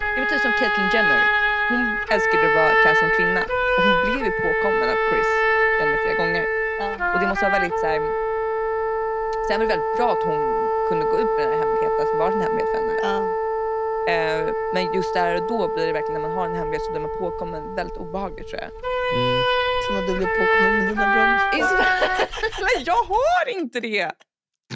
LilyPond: \new Staff \with { instrumentName = "oboe" } { \time 4/4 \tempo 4 = 86 gis'2. a'4~ | a'4 b'4 a'2~ | a'2 f'8 g'8 a'4~ | a'1~ |
a'1~ | a'1~ | a'2. b'4~ | b'4 a'4 g'4 fis'4 | }